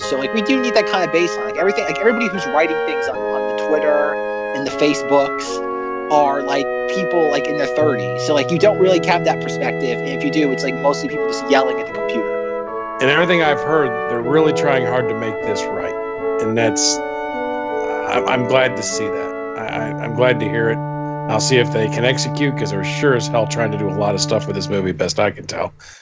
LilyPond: <<
  \new Staff \with { instrumentName = "trumpet" } { \time 4/4 \tempo 4 = 77 dis''2 f''4 g''4 | gis''2 e''4 cis''4 | dis''2. e''4~ | e''1~ |
e''16 cis''4 d''4 e''4.~ e''16~ | e''4~ e''16 fis''2 e''8.~ | e''4~ e''16 fis''2~ fis''8.~ | fis''1 | }
  \new Staff \with { instrumentName = "horn" } { \time 4/4 c''2 cis''2 | c''2 gis'4 fis'4~ | fis'2. gis'4~ | gis'2~ gis'16 a'4 b'8.~ |
b'16 a'2 gis'4 a'8.~ | a'2~ a'16 b'4.~ b'16~ | b'16 a'2.~ a'8.~ | a'1 | }
  \new Staff \with { instrumentName = "trombone" } { \time 4/4 gis'2. ais'4 | dis'2 cis'2 | b1~ | b2~ b16 cis'4 e'8.~ |
e'4~ e'16 fis'4 b4 cis'8 d'16~ | d'16 e'8 cis'8 d'2~ d'8.~ | d'16 cis'4 d'2~ d'8.~ | d'1 | }
  \new Staff \with { instrumentName = "tuba" } { \time 4/4 gis2 cis'4 ais4 | gis2 cis'4 ais4 | b2 b,4 e4~ | e2~ e16 a4 gis8.~ |
gis16 a4 fis4 e4 a8 b16~ | b16 cis'8 a8 d'8 cis'8 b8 a8 g8.~ | g16 a4 d2~ d8.~ | d1 | }
>>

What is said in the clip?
So like we do need that kind of baseline. Like everything like everybody who's writing things on on the Twitter and the Facebooks are like people like in their 30s. So like you don't really have that perspective. And if you do, it's like mostly people just yelling at the computer. And everything I've heard, they're really trying hard to make this right, and that's I'm, I'm glad to see that. I, I, I'm glad to hear it. I'll see if they can execute because they're sure as hell trying to do a lot of stuff with this movie. Best I can tell.